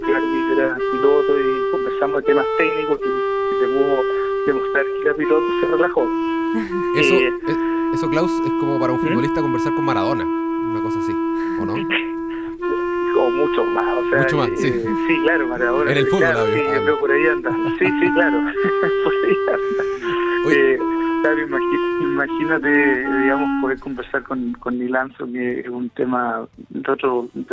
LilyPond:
\new Staff \with { instrumentName = "clarinet" } { \time 4/4 \tempo 4 = 81 e'4 g'2 a'4 | g'2. f'4 | e'4 f'4 e'2~ | e'1~ |
e'4 f'2. | e'4 f'8 g'8 a'4 f'8 e'8 | d'4 g'2 f'4 | e'4 f'4 e'8 d'8 cis'4 | }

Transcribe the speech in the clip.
claro que yo era piloto y conversamos de temas técnicos, que, le pudo demostrar que era piloto, se relajó. Eso, eh, eso Klaus, es como para un ¿Mm? futbolista conversar con Maradona, una cosa así, ¿o no? o mucho más, o sea, mucho más, sí. Eh, sí. claro, Maradona. En el fútbol, claro, sí, yo creo por ahí anda. Sí, sí, claro, por ahí anda. Eh, claro, imagínate, digamos, poder conversar con, con Neil Armstrong, que es un tema de otro, de